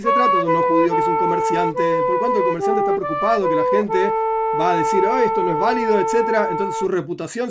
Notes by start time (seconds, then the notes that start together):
0.03 C#5
0.45 B4
0.88 A4
1.74 B4
2.56 G4
3.00 D5
3.40 B4
3.87 A4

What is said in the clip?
se trata de un no judío que es un comerciante, por cuanto el comerciante está preocupado que la gente va a decir, oh, esto no es válido, etc., entonces su reputación